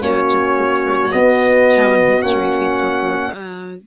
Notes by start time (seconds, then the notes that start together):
0.00 A#3 C#4 F#4 C#5
1.11 B3 D#5
2.21 A#3 C#4 F#5